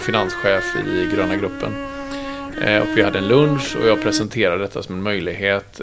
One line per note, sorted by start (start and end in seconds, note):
0.00 0.27 F#4
0.27 0.83 F4
0.83 1.39 D#4
1.39 2.52 C#4
2.53 3.08 D#4
3.08 3.65 C#4
3.68 4.23 D#4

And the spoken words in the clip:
finanschef i gröna gruppen. Eh, och vi hade en lunch och jag presenterade detta som en möjlighet.